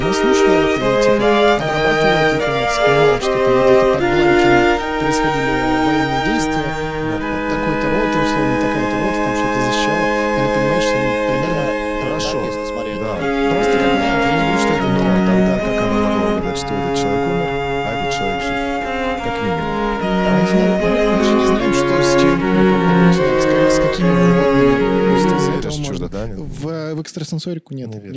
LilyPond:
<<
  \new Staff \with { instrumentName = "violin" } { \time 4/4 \tempo 4 = 75 dis''4. f''8 g''4 f''4 | dis''4 f''4 g''2~ | g''4 gis''2.~ | gis''1~ |
gis''8 f''2 dis''4.~ | dis''8 f''2.~ f''8~ | f''4 dis''2 cis''4 | ais'4 c''4 cis''4 ais'4 | }
  \new Staff \with { instrumentName = "violin" } { \time 4/4 ais'4 c''8 d''8 dis''4 d''4 | c''4 ais'2.~ | ais'4 b'2 c''4~ | c''1~ |
c''8 gis'4 ais'2 gis'8~ | gis'1 | ais'2 gis'8 fis'8 f'4 | fis'2 gis'4. fis'8 | }
  \new Staff \with { instrumentName = "viola" } { \time 4/4 g'4 gis'4 ais'4. gis'8 | g'4 f'4 dis'2~ | dis'1~ | dis'1~ |
dis'8 cis'2. c'8~ | c'8 cis'2.~ cis'8~ | cis'2 c'4 cis'4~ | cis'4 dis'4 cis'2 | }
  \new Staff \with { instrumentName = "cello" } { \time 4/4 dis'4 gis4 dis4 ais4 | c'4 d'4 dis'2 | dis4 gis2.~ | gis1~ |
gis8 cis'8 c'8 ais8 gis8 fis4 gis8~ | gis8 cis2~ cis8 cis'8 c'8 | ais8 gis8 fis4 gis4 cis4 | fis8 f8 dis4 f8 cis8 fis4 | }
>>